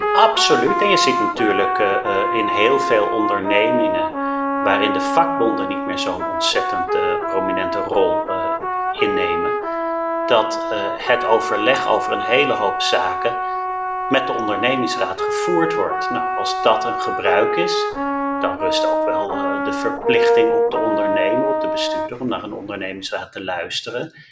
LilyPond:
\new Staff \with { instrumentName = "trombone" } { \time 4/4 \tempo 4 = 87 gis'8 fis'8 f'4 fis'4 f'4~ | f'4 dis'4 cis'2~ | cis'4 e'8 fis'8 gis'8 e'4 dis'8 | e'8 fis'8 gis'4 e'2 |
fis'1~ | fis'2 gis'4 fis'4~ | fis'4 gis'4 cis'4 dis'4 | cis'4 ais4 dis'2 | }